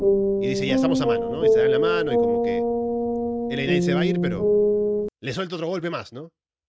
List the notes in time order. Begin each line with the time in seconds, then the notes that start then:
0.00 G3
0.68 C4
1.03 A#3
1.40 A3
2.08 A#3
3.65 F3
4.37 G#3